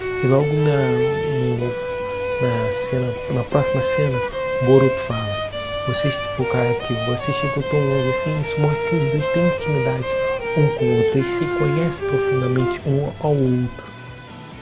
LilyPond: \new Staff \with { instrumentName = "violin" } { \time 4/4 \tempo 4 = 150 fis'4 a'2. | b'1~ | b'8. c''4. b'8 c''4~ c''16~ | c''8. dis''4 d''2~ d''16 |
ais'4 dis''4 cis''4 c''4~ | c''4 ais'2 c''4 | ais'4 c''4 ais'4 a'4 | f'2 g'4. f'8 | }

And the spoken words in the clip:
E logo na, no- na cena, na próxima cena, o Boruto fala. Você, tipo, o Karakyu, você chegou tão longe assim, isso mostra que os dois têm intimidade um com o outro. Eles se conhecem profundamente um ao outro.